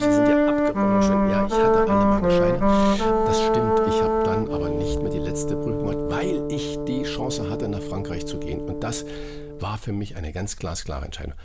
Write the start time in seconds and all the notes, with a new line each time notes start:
0.00 D4
0.74 G3
1.49 A3
1.86 G3
2.20 F3
2.59 G3
2.98 A3
4.44 D3